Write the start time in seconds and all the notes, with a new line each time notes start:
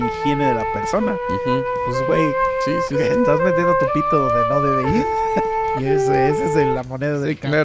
0.00 A4
0.99 B4
1.92 C5
2.92 B4
3.39 C5
3.87 D5
4.83 A4
5.84 G4
6.28 A4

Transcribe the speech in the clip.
higiene de la persona. Pues, güey, Sí, sí, sí. estás metiendo tu pito donde no debe ir. Y ese, esa es la moneda del Sí, cambio.